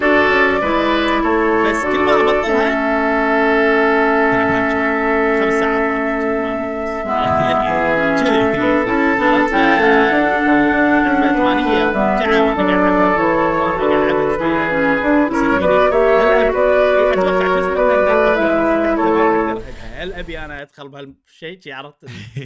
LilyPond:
<<
  \new Staff \with { instrumentName = "flute" } { \time 4/4 \tempo 4 = 98 d''2 cis''4 d''4 | e''1~ | e''1~ | e''2~ e''8 a''4 g''8 |
fis''2.~ fis''8 e''8~ | e''8 d''4 cis''4 b'4.~ | b'4 cis''8 d''8 e''4 d''4 | cis''4 d''4 e''4 cis''4 | }
  \new Staff \with { instrumentName = "oboe" } { \time 4/4 a'4 b'4 a'2~ | a'1~ | a'2.~ a'8 e'8~ | e'8 gis'4 a'2~ a'8~ |
a'2~ a'8 b'4. | a'2.~ a'8 gis'8~ | gis'4 ais'8 b'8 cis''4 b'4 | ais'4 b'2 a'4 | }
  \new Staff \with { instrumentName = "clarinet" } { \time 4/4 fis'4 e'2 fis'4 | cis'1~ | cis'2.~ cis'8 b8~ | b4 cis'4 d'8 e'8 d'8 e'8 |
cis'8 d'2. b8 | cis'8 d'4 e'4 fis'4 e'8 | cis'8 d'8 e'8 fis'8 g'8 fis'4.~ | fis'2 e'2 | }
  \new Staff \with { instrumentName = "bassoon" } { \time 4/4 d'8 cis'8 gis4 a4 d4 | a1~ | a2.~ a8 gis8~ | gis8 e4 a8 b8 cis'8 b8 cis'8 |
a8 d'8 d8 d'8 cis'8 b8 a8 g8 | a8 fis4 e4 d4 e8~ | e8 d'8 cis'8 b8 ais4 b4 | fis4 b8 a8 gis4 a4 | }
>>